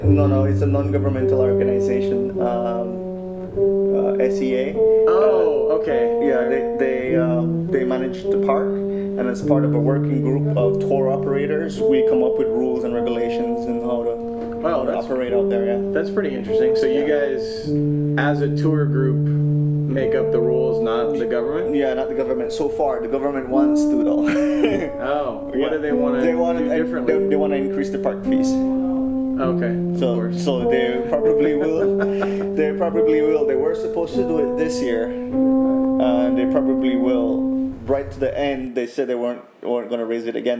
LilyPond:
\new Staff \with { instrumentName = "tuba" } { \time 4/4 \tempo 4 = 51 g,4 g4 fis4 g4 | a4 ais4 e8 fis8 g4 | d4 g4 a4 ais4~ | ais4 g4 a4 d4~ |
d4 a2. | d'4 cis'4 b4 g4 | c'4 f4 ais8 a8 g4 | a4 b4 c'2 | }